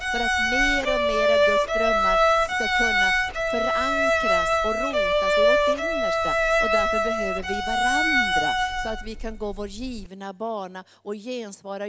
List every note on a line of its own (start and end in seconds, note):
0.00 0.82 F#5
0.84 1.67 D5
1.67 2.48 E5
2.48 3.30 F#5
3.34 4.93 E5
4.93 5.75 D5
5.77 7.42 E5
7.42 9.06 F#5